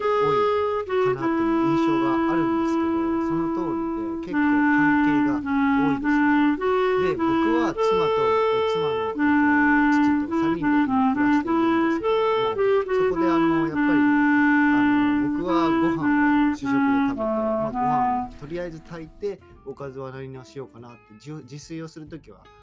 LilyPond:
\new Staff \with { instrumentName = "clarinet" } { \time 4/4 \tempo 4 = 105 gis'4. fis'8 e'2~ | e'2.~ e'8 d'8~ | d'4. cis'4 d'4 fis'8~ | fis'8 e'4 a'2~ a'8 |
d'2 e'8 d'8 c'8 d'8 | e'4 a'4 g'8 fis'8 e'4 | d'2. e'4 | d'4 cis'4 a4 b4 | }